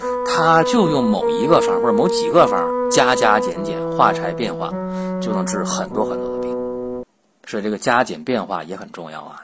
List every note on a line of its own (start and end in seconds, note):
0.00 1.17 B3
1.19 2.34 A#3
2.34 3.52 B3
3.52 4.69 E3
4.69 5.87 F#3
5.89 7.03 B2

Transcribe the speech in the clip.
他就用某一个方或者某几个方，加加减减，化柴变化，就能治很多很多的病。所以这个加减变化也很重要啊。